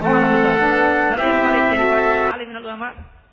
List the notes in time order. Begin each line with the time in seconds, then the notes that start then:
0.00 A3 C4 A4 F#5
0.57 B3 D4
1.17 C4 E4 G4 E5
1.76 F#4 A4